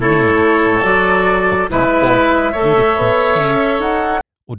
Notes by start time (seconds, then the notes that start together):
0.00 A3 E4 A4 C#5
0.82 F#3 F#4 D5
1.69 G#3 E4 B4 E5
2.52 A3 A4 C#5
2.96 B3
3.38 C#4
3.79 D#4 F#5